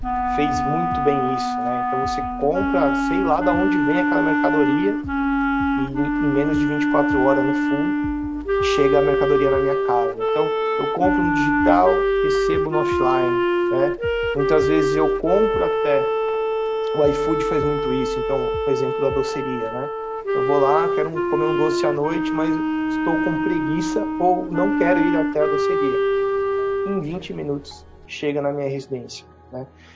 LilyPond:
\new Staff \with { instrumentName = "clarinet" } { \time 4/4 \tempo 4 = 71 b2. cis'4 | d'2 cis'4 d'4~ | d'2 g'2 | a'4 d'4 g'4 f'4~ |
f'8 ais'8 g'4 a'2~ | a'1 | g'4 f'4 dis'2~ | dis'4 d'4 g'2 | }